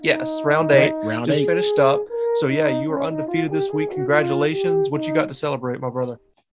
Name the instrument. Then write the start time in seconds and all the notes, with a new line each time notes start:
horn
0.00 D#4
1.24 G#4
2.09 A#4
2.47 D#4
2.87 C#4
3.07 D#4
3.27 F4
3.50 G4
3.69 G#4
3.91 F#4
4.09 F4
4.51 G4
4.91 D#4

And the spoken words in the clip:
Yes, round eight. Right, round just eight. finished up. So yeah, you are undefeated this week. Congratulations. What you got to celebrate, my brother?